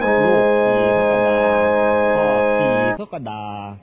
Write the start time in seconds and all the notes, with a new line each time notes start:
0.00 G#3 D#4 C5 G#5